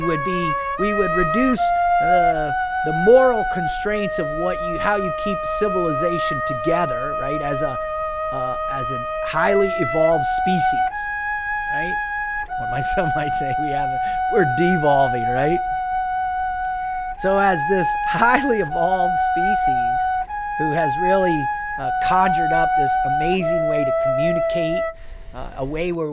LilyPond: \new Staff \with { instrumentName = "flute" } { \time 4/4 \tempo 4 = 77 cis''4 dis''4 f''4 fis''4~ | fis''4 dis''2.~ | dis''1 | e''4 fis''4 gis''2 |
fis''1~ | fis''2 gis''2 | fis''2 gis''2 | fis''2 e''2 | }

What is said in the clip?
would be, we would reduce the, the moral constraints of what you, how you keep civilization together, right? As a, uh, as a highly evolved species, right? or my son might say we have we're devolving, right? So as this highly evolved species who has really uh, conjured up this amazing way to communicate, uh, a way where